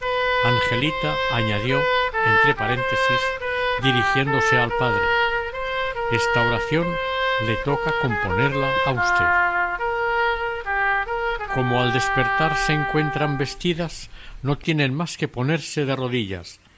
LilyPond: \new Staff \with { instrumentName = "oboe" } { \time 4/4 \tempo 4 = 141 b'2 c''2 | b'4 a'4 g'8 c''4. | b'4 g'4 a'4 ais'4~ | ais'4 c''4 ais'2 |
c''2 ais'4 gis'8 ais'8 | c''4 f'2 ais'4~ | ais'4 g'4 ais'8. gis'16 g'4~ | g'1 | }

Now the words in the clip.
Angelita añadió, entre paréntesis, dirigiéndose al Padre esta oración le toca componerla a usted. Como al despertar se encuentran vestidas, no tienen más que ponerse de rodillas